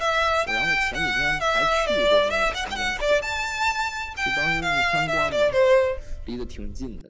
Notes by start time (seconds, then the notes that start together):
0.00 E5
0.46 G5
0.94 F#5
1.40 E5
1.87 D5
2.30 E5
2.54 F#5
2.70 F#5 G5
3.00 D5
3.22 A5
4.16 G5
4.62 F5
5.08 E5
5.31 D5
5.52 C5